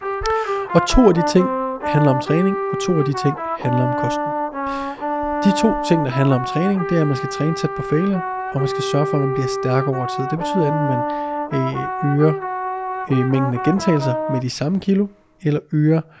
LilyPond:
\new Staff \with { instrumentName = "trombone" } { \time 4/4 \tempo 4 = 133 g'8 a'8 g'8 f'8 e'8 d'8 c'4 | d'4 g'2 fis'8 e'8 | d'2 cis'4 d'4~ | d'4. e'8 fis'4 g'4~ |
g'2 fis'4 g'4~ | g'2 fis'4 d'4~ | d'4. e'8 fis'4 g'8 fis'8~ | fis'4 g'8 cis'8 fis'8 e'8 dis'4 | }